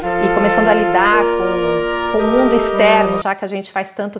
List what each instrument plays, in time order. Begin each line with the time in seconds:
0.00 bassoon F3, clarinet F4, oboe A4, flute F5
1.10 bassoon A#3, oboe A#4, flute D5
2.15 bassoon A3, clarinet G4, flute D#5
2.71 bassoon G3